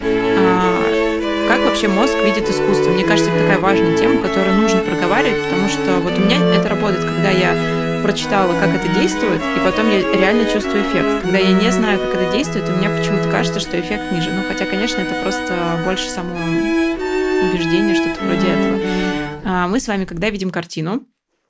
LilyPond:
<<
  \new Staff \with { instrumentName = "violin" } { \time 4/4 \tempo 4 = 99 a'4 cis''4 d''4 cis''4 | b'2 a'4 e''4 | fis''2 d''4 e''4~ | e''4. fis''2 e''8 |
dis''8 cis''8 dis''8 e''4 fis''16 e''8. dis''8~ | dis''8 e''2 fis''4.~ | fis''2. gis''4 | a''4 gis''4 e''4 fis''4 | }
  \new Staff \with { instrumentName = "violin" } { \time 4/4 e'4 a'4 b'4 a'4~ | a'4 gis'4 e'4 a'4~ | a'2. gis'4~ | gis'4. b'4 ais'8 b'8 cis''8~ |
cis''8 gis'4 fis'8 gis'8 ais'4 b'8~ | b'1~ | b'1~ | b'2 a'2 | }
  \new Staff \with { instrumentName = "viola" } { \time 4/4 cis'4 e'2. | fis'4 e'8 d'8 cis'2 | d'4 cis'4 b8 a8 b4~ | b2 cis'8 dis'4 cis'8 |
dis'8 e'8 dis'8 cis'4 fis'4.~ | fis'8 gis'2 dis'4.~ | dis'2. e'4 | fis'4 e'4 cis'4 d'4 | }
  \new Staff \with { instrumentName = "cello" } { \time 4/4 a,4 a4 gis4 a4 | d4 e4 a,4 a4 | d2 f4 e4~ | e4. dis8 e8 fis8 gis8 ais8 |
b8 cis'8 b8 ais8 gis8 fis4 b8~ | b8 e2 b4.~ | b2. e'4 | dis'4 e'4 g4 fis8 d8 | }
>>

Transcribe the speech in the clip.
а, как вообще мозг видит искусство? Мне кажется, это такая важная тема, которую нужно проговаривать, потому что вот у меня это работает, когда я прочитала, как это действует, и потом я реально чувствую эффект. Когда я не знаю, как это действует, у меня почему-то кажется, что эффект ниже. Ну, хотя, конечно, это просто больше само убеждение, что-то вроде этого. А, мы с вами, когда видим картину,